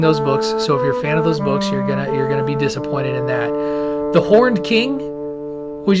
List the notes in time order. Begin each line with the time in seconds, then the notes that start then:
0.00 A3
0.68 B3
1.03 A3
1.37 G3
2.05 A3
2.73 D3